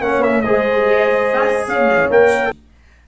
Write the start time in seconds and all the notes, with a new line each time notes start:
0.00 A#3 C#4 C#5 F#5
0.23 E5
0.41 G#3 G#4 C5 D#5
1.67 C#4 C#5 F5
2.10 A#3 A#4 G5